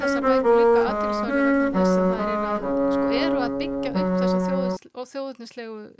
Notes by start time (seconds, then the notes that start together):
0.00 C#4
0.22 C4
0.43 A#3
0.86 G#3
1.27 C#4
1.73 F#3
2.17 G#3
2.60 C#3
3.93 F#3